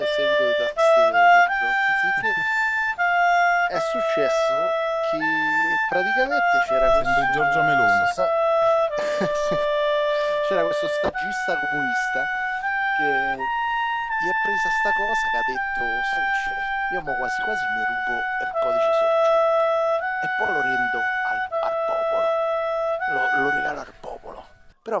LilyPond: \new Staff \with { instrumentName = "clarinet" } { \time 4/4 \tempo 4 = 81 d''4 e''8 f''8 g''4 a''4 | f''4 e''2 a''4 | g''8 f''8 e''8 f''16 g''16 f''4 e''4 | d''2. fis''4~ |
fis''4 g''4 ais''4 a''4~ | a''4 g''2 fis''4~ | fis''4 e''2 fis''4~ | fis''4 e''2 fis''4 | }